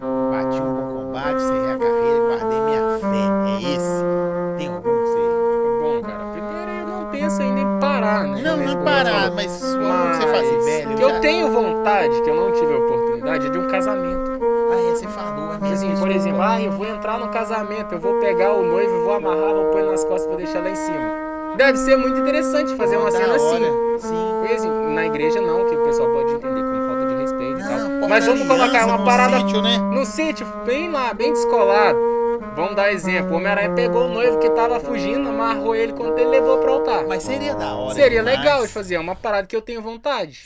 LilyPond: \new Staff \with { instrumentName = "bassoon" } { \time 4/4 \tempo 4 = 50 c4 c'8 ais8 a8 g8 f4 | ais4 gis4 g4 f4 | c'8 ais8 a4 ais4 c'4 | ais8 gis8 g4 gis4 ais4 |
dis4 dis'4 c'4 ais4 | a4 ais4 c'4 cis'4 | g4 gis4 ais4 gis8 fis8 | f8 dis8 cis4 dis4 gis,4 | }